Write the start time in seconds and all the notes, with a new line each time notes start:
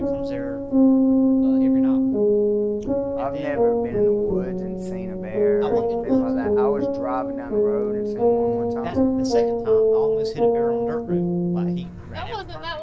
0.00 C#4
0.70 C4
2.12 G#3
2.86 C#4
3.55 A#3
3.92 G#3
4.29 F#3
5.33 G#3
5.69 A#3
6.08 C4
6.43 G#3
6.78 C#4
7.49 G#3
8.18 A#3
8.94 C4
9.30 A#3
9.65 A3
10.37 A#3
11.07 F3